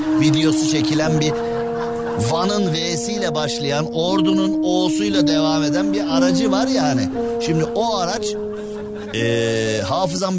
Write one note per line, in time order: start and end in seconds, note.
0.00 1.02 D#4
1.03 4.07 A#3
4.07 5.09 D#4
5.10 6.09 D4
6.09 7.10 C4
7.14 8.14 A#3
8.14 9.16 G#3
9.17 10.18 C#4